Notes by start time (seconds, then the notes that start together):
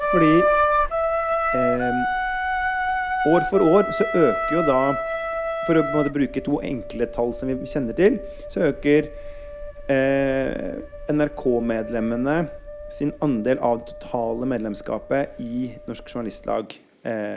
0.00 D5
0.90 E5
1.78 F#5
3.52 E5
6.10 D5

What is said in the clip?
Fordi uh, år for år så øker jo da For å måte, bruke to enkle tall som vi kjenner til, så øker NRK-medlemmene sin andel av det totale medlemskapet i Norsk Journalistlag.